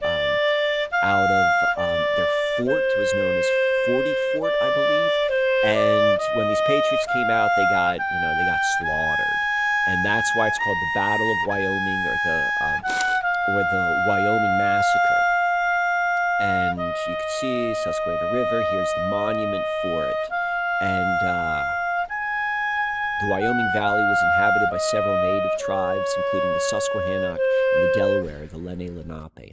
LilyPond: \new Staff \with { instrumentName = "clarinet" } { \time 4/4 \tempo 4 = 68 d''4 f''4 d''4 c''4~ | c''4 d''4 c''8 d''8 dis''4 | f''4 g''4 gis''2 | ais''4 gis''4. fis''8 f''4~ |
f''2. dis''4~ | dis''2. f''4~ | f''4 gis''4. fis''8 f''4 | dis''4 cis''2 c''4 | }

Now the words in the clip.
um, out of um, their fort. It was known as Forty Fort, I believe. And when these patriots came out, they got you know they got slaughtered, and that's why it's called the Battle of Wyoming or the um, or the Wyoming Massacre and you could see Susquehanna River. Here's the monument for it. And uh, the Wyoming Valley was inhabited by several native tribes, including the Susquehannock and the Delaware, the Lenni Lenape.